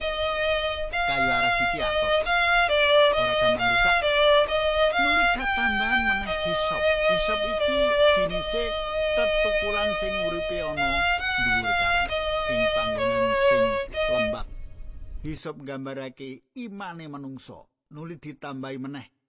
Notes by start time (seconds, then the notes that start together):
0.00 D#5
0.92 F5
1.78 D#5
2.25 F5
2.68 D5
3.13 D#5
3.58 F5
4.02 D5
4.48 D#5
4.92 F5
5.39 G5
6.25 D#5
7.59 D5
8.30 D#5
10.76 F5
11.19 F#5
11.63 F5
12.09 D#5
12.97 C#5
13.93 D#5